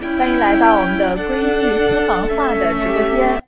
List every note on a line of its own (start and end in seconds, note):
0.00 1.16 C#4
0.00 1.12 E4
0.00 1.15 E4
0.00 1.15 G5
1.12 2.25 D4
1.12 2.29 D4
1.12 2.85 A4
1.12 2.29 F#5
2.29 3.40 A3
2.29 3.40 C#4
2.29 3.40 E5
2.85 3.40 G4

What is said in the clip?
欢迎来到我们的闺蜜私房话的直播间。